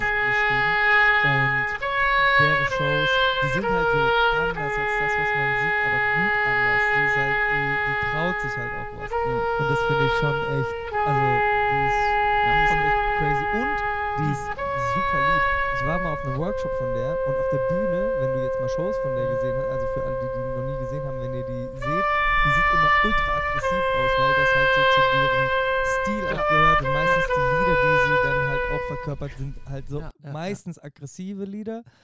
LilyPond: \new Staff \with { instrumentName = "oboe" } { \time 4/4 \tempo 4 = 66 gis'2 cis''4 c''4 | ais'4 gis'2.~ | gis'2 ais'2 | gis'1 |
cis''2 c''2~ | c''1 | d''2 c''2~ | c''4 d''8 c''8 b'2 | }